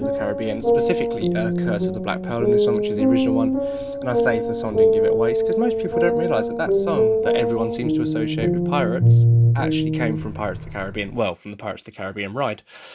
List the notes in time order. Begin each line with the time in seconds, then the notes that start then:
0.00 C#4
0.63 A#3
1.20 F3
1.78 F#3
2.40 G#3
2.98 C4
3.53 C#4
4.11 A#3
4.74 A3
5.91 A#3
6.66 G3
6.94 A3
7.24 A#3
7.81 D#3
8.40 F3
8.99 A#2
9.58 D#3